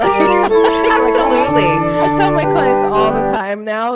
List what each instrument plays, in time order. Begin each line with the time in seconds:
0.00 tuba G3, saxophone G4, flute A#4 D5
0.24 saxophone F4
0.47 tuba A3, saxophone E4, flute A4 C#5
1.42 tuba D3, saxophone D4, flute D5
1.71 tuba E3
1.93 tuba D3
2.40 tuba G3, flute G4 B4
2.91 saxophone B3, flute D4 G4